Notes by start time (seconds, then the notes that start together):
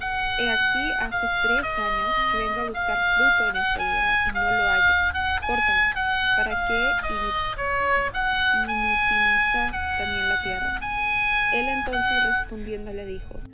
0.00 F#5
1.11 F5
1.62 D#5
2.73 F5
3.53 F#5
3.78 G#5
4.34 F5
5.13 F#5
5.42 G#5
5.95 F#5
6.49 F5
7.02 D#5
7.57 C#5
8.13 F#5
8.67 G#5
9.72 F#5
10.81 G#5
11.92 F#5